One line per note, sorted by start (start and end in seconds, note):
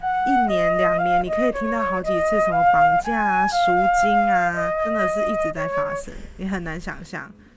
0.00 0.47 F#5
0.47 0.98 D#5
0.98 1.23 F5
1.27 1.52 D#5
1.52 2.03 C#5
2.03 2.51 D#5
2.51 3.02 F5
3.04 3.51 G#5
3.51 4.52 F5
4.53 5.54 D#5
5.55 6.05 C#5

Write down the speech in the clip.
一年两年，你可以听到好几次什么绑架啊、赎金啊，真的是一直在发生，你很难想象。